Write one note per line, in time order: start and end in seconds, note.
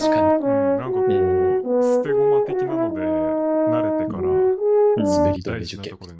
0.00 0.40 D#4
0.40 0.81 C#4
0.85 1.63 F#4
1.63 2.04 B3
2.04 2.46 G#4
2.49 2.68 F#4
2.68 2.89 E4
2.89 4.13 D#4
4.17 4.57 F#4
4.57 4.97 G#4
4.97 5.36 D4